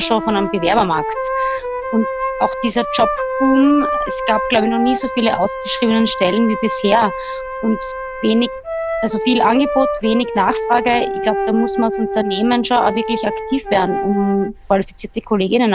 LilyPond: \new Staff \with { instrumentName = "flute" } { \time 4/4 \tempo 4 = 132 e'2 a'8 c''4 b'8 | c''2 d''4 c''4 | d''4 c''4 g'4 c''4~ | c''1~ |
c''2. e''4 | a'4 d''4 c''8 ais'8 a'4 | g'1 | a'2 g'2 | }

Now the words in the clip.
schon von einem Bewerbermarkt. Und auch dieser Jobboom, es gab, glaube ich, noch nie so viele ausgeschriebenen Stellen wie bisher und wenig, also viel Angebot, wenig Nachfrage. Ich glaube, da muss man als Unternehmen schon auch wirklich aktiv werden, um qualifizierte Kolleginnen